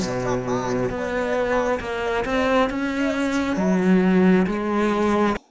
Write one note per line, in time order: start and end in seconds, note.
0.00 0.90 B2
0.90 1.79 B3
1.79 2.24 A#3
2.25 2.69 C4
2.69 3.56 C#4
3.56 4.46 F#3
4.46 5.36 G#3